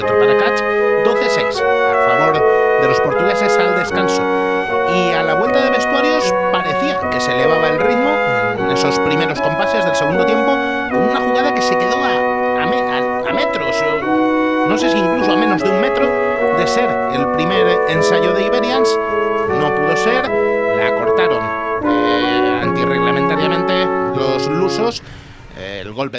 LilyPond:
<<
  \new Staff \with { instrumentName = "trumpet" } { \time 4/4 \tempo 4 = 77 dis''4. e''8 fis''8 e''8 dis''4 | f''4 fis''2 dis''4 | cis''4 dis''4 f''4 fis''4 | gis''4 fis''4 dis''2~ |
dis''4 e''4 fis''4 gis''4 | e''2 d''2 | cis''4 d''4 e''4 cis''4 | b'4 cis''4 a'4 gis'4 | }
  \new Staff \with { instrumentName = "horn" } { \time 4/4 c''4 b'4 cis''4 b'4~ | b'4 ais'4 cis''4. b'8~ | b'8 cis''8 b'2 ais'4 | cis''2 b'2~ |
b'4. ais'8 b'2 | cis''2 b'2 | a'2 b'4 a'4 | gis'8 fis'8 gis'4 fis'4. f'8 | }
  \new Staff \with { instrumentName = "trombone" } { \time 4/4 gis'2 fis'2 | gis'4 cis'4 fis'2~ | fis'2 gis'4 cis'4 | e'4 cis'4 fis'2~ |
fis'4 e'4 fis'4 e'8 fis'8 | gis'4 fis'2 e'4~ | e'4 fis'4 e'2 | f'8 fis'8 cis'2. | }
  \new Staff \with { instrumentName = "tuba" } { \time 4/4 gis2 ais4 a4 | gis4 fis4 ais4 b4 | fis4 b8 ais8 gis4 fis4 | cis'4 ais4 b2~ |
b4 cis'4 dis'4 e'8 dis'8 | cis'8 b8 ais4 b8 a8 gis4 | a8 gis8 fis4 gis4 a4 | d'4 f4 fis4 cis4 | }
>>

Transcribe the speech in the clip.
otro para Catch. 12-6 a favor de los portugueses al descanso. Y a la vuelta de vestuarios parecía que se elevaba el ritmo en esos primeros compases del segundo tiempo con una jugada que se quedó a, a, metros, no sé si incluso a menos de un metro, de ser el primer ensayo de Iberians. No pudo ser, la cortaron eh, antirreglamentariamente los lusos. Eh, el golpe